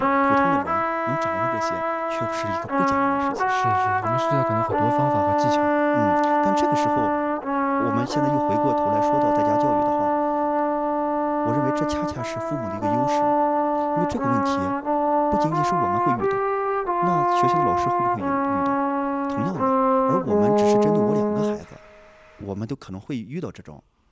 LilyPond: \new Staff \with { instrumentName = "trombone" } { \time 4/4 \tempo 4 = 89 cis'4 e'2. | cis'4 fis'4 e'4 d'4~ | d'2. cis'4 | d'1~ |
d'2 e'4 d'4~ | d'4 cis'4 d'4 f'4 | g'4 f'2 cis'4~ | cis'4 c'4 gis2 | }